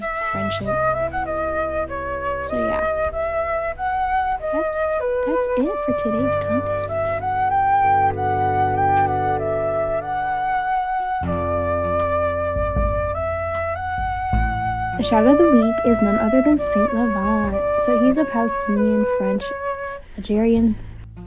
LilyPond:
\new Staff \with { instrumentName = "flute" } { \time 4/4 \tempo 4 = 96 e''4 dis''8 e''16 fis''16 dis''4 cis''4 | dis''4 e''4 fis''4 dis''4 | b'4 d''2 e''8 fis''8 | g''4 fis''4 g''8 fis''8 e''4 |
fis''2 d''2~ | d''4 e''4 fis''2 | d''4 e''4. d''8 cis''4 | d''4 cis''4 b'4 cis''4 | }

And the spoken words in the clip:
friendship. So yeah, that's that's it for today's content. The shout of the week is none other than Saint Levant. So he's a Palestinian French Algerian,